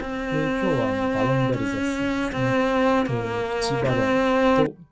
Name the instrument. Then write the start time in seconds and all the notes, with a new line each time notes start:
cello
0.00 C4
1.53 C#4
2.32 C4
3.06 A#3
3.88 C4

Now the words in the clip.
で今日はあのバロンダルザスですね、えー、プチバロンと